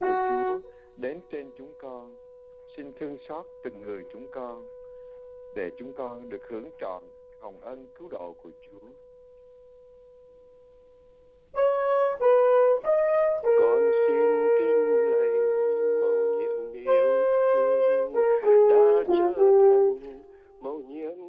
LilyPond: \new Staff \with { instrumentName = "horn" } { \time 4/4 \tempo 4 = 96 fis'4 b'2.~ | b'1~ | b'1~ | b'1~ |
b'2~ b'8 cis''4 b'8~ | b'8 dis''4 ais'2~ ais'8~ | ais'2. c''4~ | c''4 ais'8 gis'4 f'8 g'4 | }